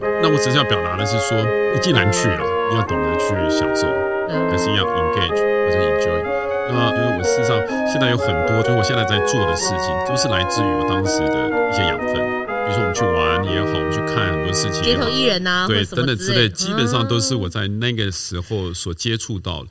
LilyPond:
<<
  \new Staff \with { instrumentName = "trumpet" } { \time 4/4 \tempo 4 = 125 dis''2 f''4 dis''4 | f''8 dis''8 cis''4 c''4 ais'4~ | ais'4 c''4 cis''4 dis''4~ | dis''4 f''8 fis''8 gis''4 fis''4 |
gis''4 f''4 fis''4 gis''4 | ais''4 gis''2 fis''4 | f''4 dis''4 f''4 d''4 | dis''1 | }
  \new Staff \with { instrumentName = "horn" } { \time 4/4 c''2 cis''4 c''4~ | c''4 ais'4 gis'4 g'4~ | g'4 a'4 ais'4 c''4~ | c''4 cis''4 dis''4 cis''4 |
dis''4 cis''2 b'4 | cis''4.~ cis''16 b'16 ais'2~ | ais'8 gis'8 fis'4 b'4 ais'4~ | ais'1 | }
  \new Staff \with { instrumentName = "trombone" } { \time 4/4 gis'1 | a'4 f'4 dis'2~ | dis'2 f'4 gis'4~ | gis'2. ais'4 |
dis'4 gis'4 fis'4. f'8 | fis'4. f'4. dis'4 | d'4 dis'4 gis'4 f'4 | g'1 | }
  \new Staff \with { instrumentName = "tuba" } { \time 4/4 gis2 cis'4 gis8 fis8 | f4 ais4 c'8 cis'8 dis'4 | cis'4 c'4 ais4 gis4~ | gis4 cis'4 c'4 ais4 |
c'4 cis'8 b8 ais4 gis4 | fis4 cis'4 d'4 dis'4 | ais4 b4 gis4 ais4 | dis1 | }
>>